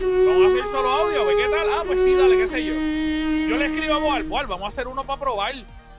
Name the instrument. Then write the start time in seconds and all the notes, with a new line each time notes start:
viola
0.00 F#4
0.59 G#4
1.84 F#4
2.49 D#4